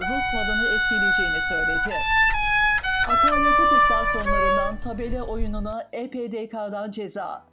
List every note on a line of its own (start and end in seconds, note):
0.00 1.89 F#5
1.90 2.33 A5
2.33 2.81 G#5
2.83 3.06 F#5
3.08 3.31 E5
3.31 4.24 D5
4.24 4.71 C#5